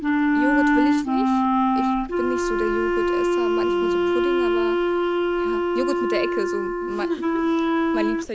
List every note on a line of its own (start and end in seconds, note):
0.00 1.03 D4
1.03 2.07 C4
2.08 7.19 F4
7.19 8.22 E4